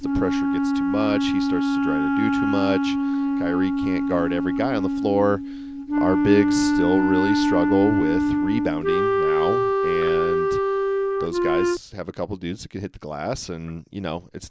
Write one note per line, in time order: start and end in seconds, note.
0.00 5.87 C#4
5.87 8.82 D4
8.82 11.28 G4
11.30 11.77 F4